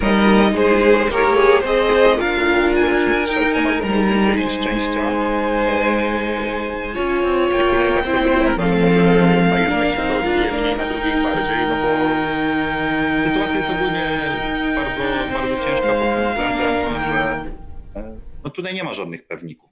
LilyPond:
<<
  \new Staff \with { instrumentName = "violin" } { \time 4/4 \tempo 4 = 110 dis''4 c''4 ais'8 gis'8 dis''4 | f''4 gis''4 g''8 gis''8 ais''4 | gis''1~ | gis''4.~ gis''16 g''2 f''16~ |
f''2.~ f''8. g''16~ | g''1~ | g''1~ | g''4 f''2 g''4 | }
  \new Staff \with { instrumentName = "violin" } { \time 4/4 ais'4 gis'4 cis''4 c''4 | ais'1 | c''1~ | c''8. cis''2 c''8. ais'16 a'16~ |
a'4.~ a'16 ais'2~ ais'16~ | ais'1~ | ais'1 | c''2 ais'2 | }
  \new Staff \with { instrumentName = "viola" } { \time 4/4 dis'2 g'4 gis'4 | f'2 dis'2~ | dis'1~ | dis'8. f'2 e'4 c'16~ |
c'4.~ c'16 d'8 dis'8 f'8 d'8 dis'16~ | dis'1~ | dis'1~ | dis'2 d'4 ais4 | }
  \new Staff \with { instrumentName = "cello" } { \time 4/4 g4 gis4 ais4 c'4 | d'2 dis'4 g4 | gis1~ | gis8. cis'8 c'8 ais4 c'4 f16~ |
f4.~ f16 ais8 c'8 d'8 ais8 dis'16~ | dis'8. dis2.~ dis16~ | dis2 dis'4. d'8 | c'8 ais8 gis4 ais4 dis4 | }
>>